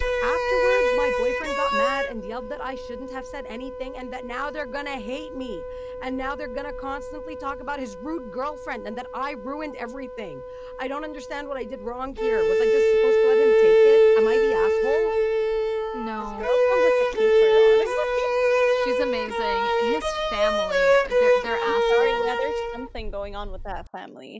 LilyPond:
\new Staff \with { instrumentName = "violin" } { \time 4/4 \tempo 4 = 84 b'2 cis''4 b'4~ | b'1~ | b'1~ | b'1~ |
b'4 a'2.~ | a'2. b'4 | a'4 b'2 ais'4 | dis''4 cis''8 b'8 ais'2 | }